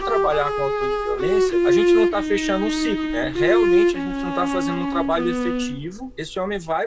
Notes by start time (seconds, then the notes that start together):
0.00 G4
0.31 G#4
1.19 F#4
1.51 F4
2.11 D#4
3.34 F4
3.93 C#4
5.16 B3